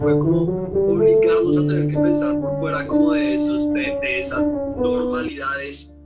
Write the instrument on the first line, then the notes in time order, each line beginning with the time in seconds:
tuba
0.00 D3
0.23 E3
0.46 F#3
0.73 G3
0.98 A3
1.44 D3
1.95 D4
2.40 C#4
2.90 D4
3.83 C#4
4.35 D4
4.52 C#4
4.77 B3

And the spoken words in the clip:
fue como obligarnos a tener que pensar por fuera como de, esos, de, esas normalidades